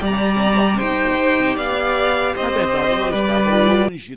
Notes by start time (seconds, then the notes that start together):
0.00 G3 G4 D5 A#5
0.77 D#4 C5 G5
1.55 B3 D5 F5
2.35 C4 C5 D#5
3.11 G3 B4 D5
3.50 F4